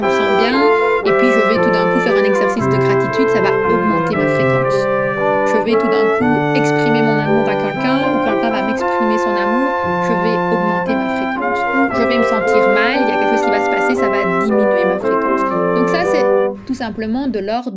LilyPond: <<
  \new Staff \with { instrumentName = "trumpet" } { \time 4/4 \tempo 4 = 116 g''4 f''4 e''4 d''4~ | d''4 c''2. | e''4 d''2 e''4 | fis''2 g''2~ |
g''4 a''2.~ | a''4 g''4 f''4 e''4 | f''4 g''4 f''4 e''4 | d''4 c''4 d''2 | }
  \new Staff \with { instrumentName = "horn" } { \time 4/4 g'4 a'8 b'8 c''2 | b'4 g'4 a'4. b'8 | c''2 b'4 a'4~ | a'2 b'4 c''4~ |
c''1~ | c''2 gis'8 ais'8 c''4~ | c''4 g'2.~ | g'8 f'8 e'4 a'4 g'4 | }
  \new Staff \with { instrumentName = "trombone" } { \time 4/4 e'4 f'4 g'4 a'4 | g'8 f'8 e'2 f'4 | g'2 d'4 cis'4 | d'2. e'8 f'8 |
g'8 e'8 f'2.~ | f'4 e'4 f'4 g'4 | c'4 d'2 c'4 | b4 c'2 b4 | }
  \new Staff \with { instrumentName = "tuba" } { \time 4/4 c'8 b8 a4 g4 f4 | g4 c4 a8 g8 f8 e8 | d8 c8 g2 a4 | d2 g4 c'8 d'8 |
e'8 c'8 f'2 f4~ | f4 c'4 cis'4 c'8 ais8 | a4 b2 c'4 | g4 a8 g8 f4 g4 | }
>>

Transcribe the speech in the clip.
me sens bien, et puis je vais tout d'un coup faire un exercice de gratitude, ça va augmenter ma fréquence je vais tout d'un coup exprimer mon amour à quelqu'un ou quelqu'un va m'exprimer son amour, je vais augmenter ma fréquence. Ou je vais me sentir mal, il y a quelque chose qui va se passer, ça va diminuer ma fréquence. Donc ça, c'est tout simplement de l'ordre